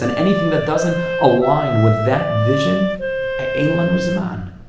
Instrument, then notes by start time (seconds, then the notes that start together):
clarinet
0.00 D5
0.72 C5
1.40 E5
2.10 D5
2.98 C5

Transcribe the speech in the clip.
And anything that doesn't align with that vision, ein lanu.